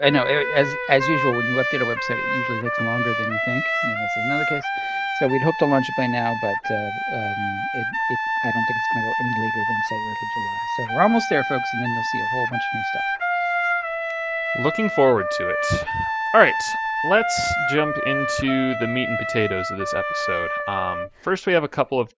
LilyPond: \new Staff \with { instrumentName = "trumpet" } { \time 4/4 \tempo 4 = 91 b'4. c''8 d''4 c''4 | d''4 e''4 f''4 g''4 | a''2 g''2 | a''2. ais''4~ |
ais''8 g''4. a''4 g''4 | f''4 e''2 d''4 | a''2 f''4 d''4 | e''2 d''2 | }